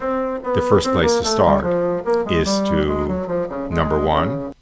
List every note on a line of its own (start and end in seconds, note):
0.00 0.39 C4
0.43 0.83 B3
0.83 1.02 C4
1.02 1.22 A#3
1.23 1.44 A3
1.45 1.61 G3
1.61 2.02 F3
2.04 2.24 A#3
2.24 2.44 G#3
2.44 2.85 G3
2.87 3.07 G#3
3.07 3.27 F#3
3.27 3.47 F3
3.48 3.69 C#3
3.69 4.09 G#3
4.09 4.51 C#3